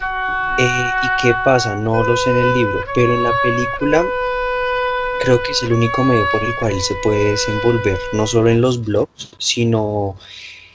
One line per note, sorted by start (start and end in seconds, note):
0.00 1.89 F#4
1.92 2.86 B4
2.86 3.80 C#5
3.80 5.69 B4
5.69 6.64 C#5
6.68 8.57 B4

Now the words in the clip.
Eh, ¿y qué pasa? No lo sé en el libro, pero en la película creo que es el único medio por el cual él se puede desenvolver, no solo en los blogs, sino